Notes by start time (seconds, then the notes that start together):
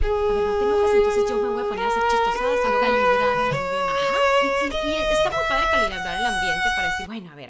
0.02 G#4
1.76 A#4
2.35 B4
3.52 C#5
4.71 D#5
5.31 E5
5.91 F#5